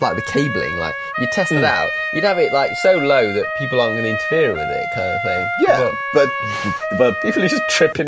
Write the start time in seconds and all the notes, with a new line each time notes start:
0.01 C#5
1.13 D#5
2.26 F5
3.41 D#5
4.54 F5
5.64 C#5
6.80 D#5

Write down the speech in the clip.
like the cabling, like you test it Mm. out. You'd have it like so low that people aren't going to interfere with it, kind of thing. Yeah, but, but but people are just tripping